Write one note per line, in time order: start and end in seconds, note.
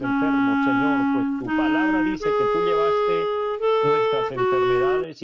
0.00 1.43 C#4
1.44 2.16 D#4
2.19 3.59 G#4
3.59 4.30 A4
4.34 5.04 F#4